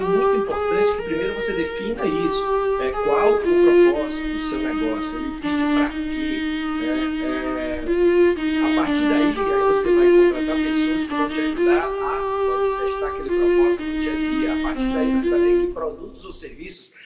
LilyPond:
\new Staff \with { instrumentName = "viola" } { \time 4/4 \tempo 4 = 122 g'4 gis'4 ais'2 | g'2 gis'4 f'4 | dis'2. d'4 | dis'1 |
f'4 dis'4 d'4 g'4 | f'4 dis'4. d'8 dis'8 f'8 | g'2. f'4 | dis'2 c'4 f'4 | }